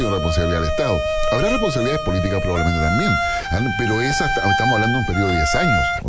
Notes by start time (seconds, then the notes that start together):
0.00 D#5
2.56 F5
3.43 G5
5.12 F5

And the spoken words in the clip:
hay una responsabilidad del Estado. Habrá responsabilidades políticas probablemente también, ¿ah? pero esa está- estamos hablando de un periodo de 10 años. O